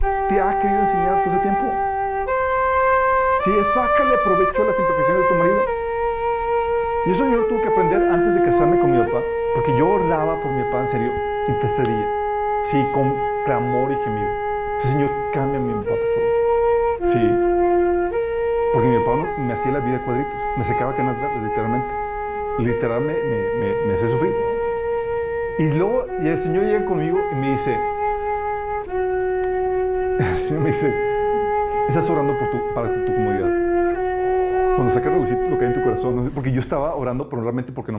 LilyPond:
\new Staff \with { instrumentName = "flute" } { \time 4/4 \tempo 4 = 53 g'2 c''4 d''4 | c''4 ais'4. a'8 f'4 | ais'4 gis'2.~ | gis'2 ais'4 f'4 |
ais'4 gis'2. | ais'2. fis'4 | gis'4. fis'4. gis'4~ | gis'4 fis'8 f'8 fis'2 | }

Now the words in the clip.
te ha querido enseñar todo ese tiempo. Sí, es sácale provecho a las imperfecciones de tu marido. Y eso yo lo tuve que aprender antes de casarme con mi papá, porque yo oraba por mi papá, en serio, intercedía. Sí, con clamor y gemido. Señor, cambia a mi papá, por favor. Sí. Porque mi papá me hacía la vida de cuadritos. Me secaba canas verdes, literalmente. Literalmente me, me, me, hace sufrir. Y luego y el Señor llega conmigo y me dice, el Señor me dice, estás orando por tu, para tu comodidad. Cuando sacas lo que hay en tu corazón, porque yo estaba orando probablemente porque no